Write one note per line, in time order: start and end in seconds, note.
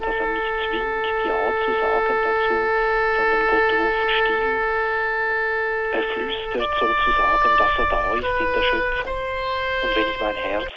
0.00 6.58 A4
6.59 8.22 D5
8.22 9.04 B4
9.05 10.70 C5